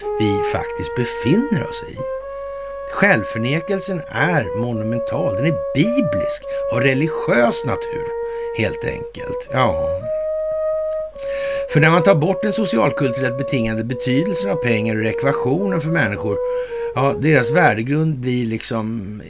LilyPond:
\new Staff \with { instrumentName = "horn" } { \time 4/4 \tempo 4 = 108 gis'4 ais'2~ ais'8 c''8 | cis''2.~ cis''8 a'8 | b'8 cis''2 d''4 cis''8~ | cis''8 ais'2.~ ais'8~ |
ais'8 b'8 cis''4 dis''2 | cis''4 b'4 cis''2~ | cis''4 b'2 ais'4 | b'8 cis''8 b'4 ais'8 gis'8 ais'4 | }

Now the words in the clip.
vi faktiskt befinner oss i. Självförnekelsen är monumental, den är biblisk av religiös natur helt enkelt. Ja, för när man tar bort den socialkulturellt betingade betydelsen av pengar ur ekvationen för människor, ja, deras värdegrund blir liksom